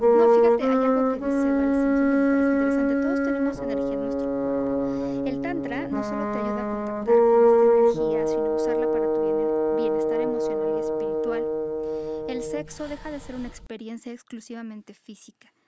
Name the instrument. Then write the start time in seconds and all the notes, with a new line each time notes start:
bassoon
0.00 A#3
0.59 C4
1.19 C#4
3.54 C#3
5.90 G#3
7.05 A#3
7.93 D#3